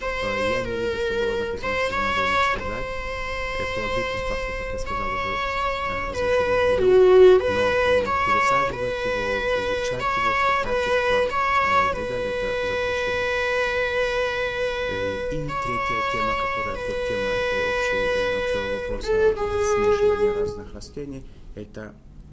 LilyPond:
\new Staff \with { instrumentName = "viola" } { \time 4/4 \tempo 4 = 93 c''4 ais'4. c''8 cis''4 | c''2.~ c''8 cis''8~ | cis''4. b'4 fis'4 b'8~ | b'8 cis''4 b'2 cis''8~ |
cis''8 b'4 cis''4 b'4.~ | b'1 | cis''2 b'2~ | b'4. a'8 gis'2 | }